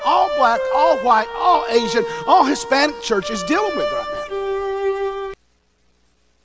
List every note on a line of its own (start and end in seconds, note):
0.00 0.54 D5
0.54 1.07 C5
1.07 3.21 A#4
3.21 4.29 D5
4.29 5.34 G4